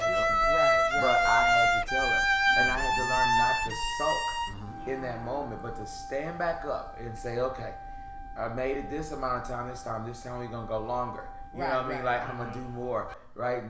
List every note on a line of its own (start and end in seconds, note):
0.00 0.90 E5
0.90 1.83 F5
1.87 2.77 G5
2.77 3.69 A5
3.70 4.60 A#5
4.60 13.14 G5